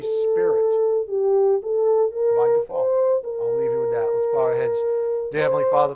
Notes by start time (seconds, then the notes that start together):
0.00 A4
1.07 G4
1.62 A4
2.11 A#4
2.69 C5
3.23 A#4
5.37 C5